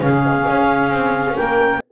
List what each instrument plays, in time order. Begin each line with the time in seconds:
0.00 double bass C#3, viola C#4, saxophone G#4, clarinet F5
0.47 double bass C#4
0.91 double bass C4
1.36 double bass A#3, saxophone A#4, clarinet G5